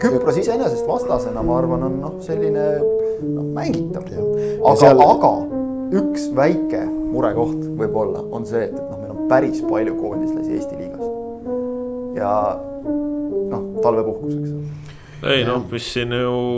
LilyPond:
\new Staff \with { instrumentName = "tuba" } { \time 4/4 \tempo 4 = 131 b4 ais4 b4 e4 | fis4 gis4 a4 d4 | e8 fis8 gis4 a4 d'4 | c'4 d'4 dis'2 |
dis4 gis2 cis'4 | dis'4 e'4 dis'4 cis'4 | ais4 b2 cis'4 | d'4 g4 a4 d4 | }